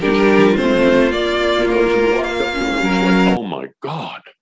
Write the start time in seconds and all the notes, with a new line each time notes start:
0.00 G3 D4 G4 A#4
0.52 A3 C4 F4 C5
1.11 A#3 D5
1.70 A#4
2.23 F5
2.53 C#4
2.82 F#3 A#4